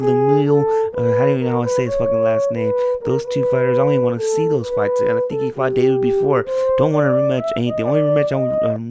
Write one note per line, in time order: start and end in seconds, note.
0.00 0.46 G#4
0.46 0.92 A4
0.93 1.39 B4
1.40 1.63 A#4
1.63 1.85 B4
1.85 2.54 C#5
2.54 3.00 B4
3.01 3.24 A#4
3.24 4.16 B4
4.16 4.61 A4
4.61 5.30 B4
5.30 5.53 A4
5.56 6.45 G4
6.45 6.90 C5
6.90 7.36 D5
7.36 7.59 E5
7.65 7.85 D#5
7.85 8.31 D5
8.31 8.76 D#5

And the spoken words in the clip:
Lemieux, uh, how do you know how to say his fucking last name? Those two fighters, I don't want to see those fights. And I think he fought David before. Don't want to rematch anything. The only rematch I'm, I'm,